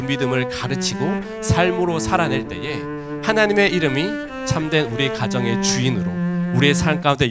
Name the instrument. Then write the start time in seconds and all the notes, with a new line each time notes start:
cello
0.00 B3
0.64 F#3
0.91 G3
1.23 A3
1.85 A2
2.44 D3
3.69 D4
4.28 C4
4.61 A#3
4.91 A3
5.19 G3
5.84 F3